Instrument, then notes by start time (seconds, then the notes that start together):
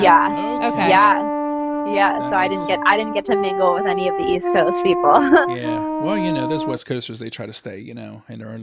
saxophone
0.00 D4
3.24 G4
4.39 F4
5.59 D#4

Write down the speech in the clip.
yeah. Okay. Okay. Yeah. Yeah. That so I didn't get. I didn't get to mingle with any of the East Coast people. Yeah. Well, you know, those West Coasters, they try to stay, you know, in their own